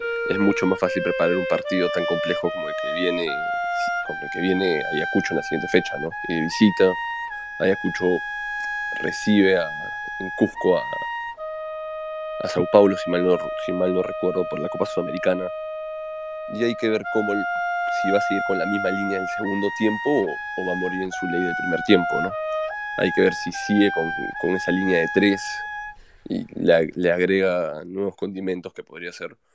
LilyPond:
\new Staff \with { instrumentName = "clarinet" } { \time 4/4 \tempo 4 = 74 ais'4 c''4 d''4 dis''4 | f''4 g''2~ g''8 gis''8 | ais''4 gis''2.~ | gis''4 ais''4 dis''2~ |
dis''1~ | dis''4 f''2. | ais''4 gis''4 fis''4 f''8 dis''8 | gis''4 g''4 gis''2 | }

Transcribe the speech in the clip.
es mucho más fácil preparar un partido tan complejo como el que viene, como el que viene Ayacucho en la siguiente fecha, ¿no? Y de visita, Ayacucho recibe a, en Cusco a, a Sao Paulo, si mal, no, si mal no recuerdo, por la Copa Sudamericana. Y hay que ver cómo, si va a seguir con la misma línea el segundo tiempo o, va a morir en su ley del primer tiempo, ¿no? Hay que ver si sigue con, esa línea de tres y le, agrega nuevos condimentos que podría ser